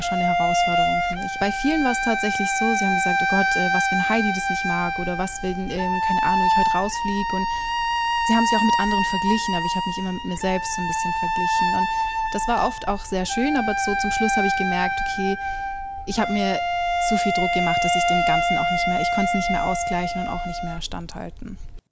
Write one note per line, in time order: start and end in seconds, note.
0.00 1.15 F5
1.15 5.76 G5
5.77 6.92 A5
6.92 10.38 A#5
10.40 13.27 A5
13.27 16.15 G5
16.15 20.77 F5